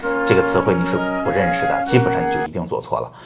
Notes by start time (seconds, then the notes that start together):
0.00 A#3 C#4 F4 C#5
0.62 F#3 A#4
0.94 D#5
1.23 C#4 G#4 F5
1.85 A#3 F#4 F#5
2.18 G#4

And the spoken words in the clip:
这个词汇你是不认识的，基本上你就一定做错了。